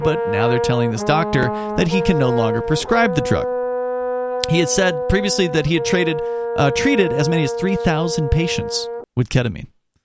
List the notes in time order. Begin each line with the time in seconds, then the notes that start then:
0.00 A#3
0.96 G#3
1.88 A#3
2.84 B3
5.71 A#3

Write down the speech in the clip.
But now they're telling this doctor that he can no longer prescribe the drug. He had said previously that he had traded uh, treated as many as 3,000 patients with ketamine,